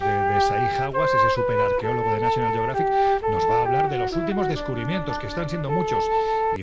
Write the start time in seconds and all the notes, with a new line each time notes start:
0.00 G4
0.93 C5
1.35 B4
1.82 A4
2.73 G4
3.21 A4
3.64 G4
3.87 F#4
4.11 E4
4.30 F#4
4.54 D4
5.68 A4